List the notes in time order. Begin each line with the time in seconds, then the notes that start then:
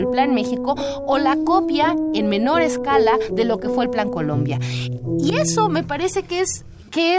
0.00 B3
0.77 C#4
1.12 D#4
1.45 E4
1.83 D#4
2.17 C#4
2.53 B3
2.90 A3
3.29 F#3
3.62 B3
4.32 B2
5.06 E3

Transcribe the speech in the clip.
el Plan México o la copia en menor escala de lo que fue el Plan Colombia. Y eso me parece que es que